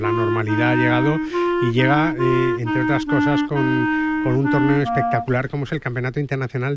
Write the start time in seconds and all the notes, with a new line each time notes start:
0.00 F4
0.44 D#4
1.29 F4
1.74 D#4
2.15 F4
2.63 D#4
3.04 D4
3.52 D#4
4.40 D4
4.81 A#3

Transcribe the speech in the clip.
la normalidad ha llegado y llega, eh, entre otras cosas, con, con, un torneo espectacular como es el Campeonato Internacional